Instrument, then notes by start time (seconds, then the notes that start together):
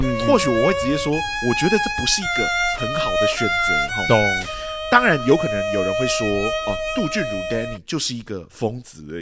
violin
0.02 C#5
1.12 G#5
2.21 F5
2.78 D#5
3.36 F5
3.88 F#5
4.44 D#5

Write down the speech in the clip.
嗯，或许我会直接说，我觉得这不是一个很好的选择哈。懂。当然，有可能有人会说：“哦，杜俊如 Danny 就是一个疯子而已。